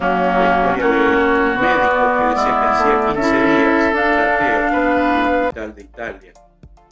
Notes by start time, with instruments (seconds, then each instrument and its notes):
0.00 bassoon F#3, clarinet A#3, oboe C#4, flute F#4
0.76 bassoon A#3, clarinet C#4, oboe F#4, flute C#5
1.55 bassoon B3, clarinet B3, flute D5
2.35 bassoon G#3, oboe E4
2.77 bassoon A3
3.14 bassoon C#4, clarinet E4, oboe A4, flute E5
3.92 bassoon D4, clarinet D4, flute F5
4.72 bassoon B3, oboe B4